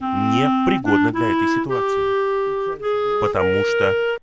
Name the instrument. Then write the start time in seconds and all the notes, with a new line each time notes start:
clarinet
0.00 C4
0.83 D4
1.12 E4
1.66 G4
2.79 G#4
3.35 A#4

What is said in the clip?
не пригодна для этой ситуации, потому что